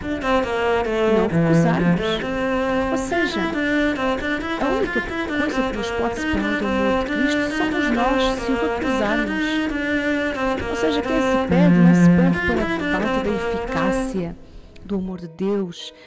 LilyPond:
\new Staff \with { instrumentName = "cello" } { \time 4/4 \tempo 4 = 136 d'8 c'8 ais4 a4 e4 | f8 a8 c'2 f'8 e'8 | d'4 c'8 d'8 e'8 c'8 f'8 e'8 | d'8 c'8 ais4 dis'8 d'8 c'4 |
d'4 dis'8 d'8 c'4 ais4 | c'8 d'8 dis'4 d'4. c'8 | ais4 c'4 f2 | f'8 e'8 d'8 c'8 ais4 c'4 | }